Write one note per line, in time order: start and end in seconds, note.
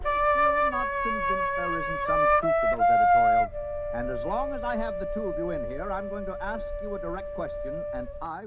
0.03 0.71 D5
0.71 2.06 C#5
2.06 2.41 D5
2.41 2.76 E5
2.77 3.45 F5
3.45 8.26 D5